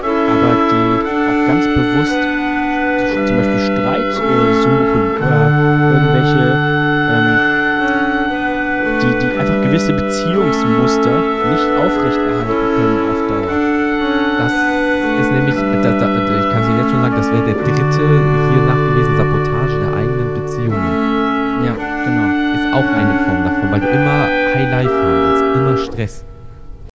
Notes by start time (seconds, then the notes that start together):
0.00 C#4 E4 A4 E5
1.04 D4 F#5
2.07 B3 B4
3.13 G3 E5
4.15 A3 C#4 A4
5.19 D3 D4 F#5
7.25 D4
7.77 C#4
8.29 B3 B4
8.84 A3
9.32 G3 E5
10.36 A3 C#4 A4
11.38 B3 D4
11.91 G#4
12.43 C#4 E4 A4
13.47 D4 F#5
13.99 C#4
14.49 B3 B4
15.02 A3
15.53 G3 E5
16.55 A3 C#4 A4
17.10 D5
17.58 D3 F#4
20.70 A3 C#4 E5
21.75 D4 F#5
22.77 C#4
23.80 B3 B4 G5
24.83 A#3 C#4 G4 E5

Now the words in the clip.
aber die auch ganz bewusst zum Beispiel Streit äh, suchen oder irgendwelche, ähm, die, die einfach gewisse Beziehungsmuster nicht aufrechterhalten können auf Dauer. Das ist nämlich, da, da, ich kann es ja jetzt schon sagen, das wäre der dritte hier nachgewiesen, Sabotage der eigenen Beziehungen. Ja, genau. Ist auch eine Ähm. Form davon, weil du immer High Life haben willst, immer Stress.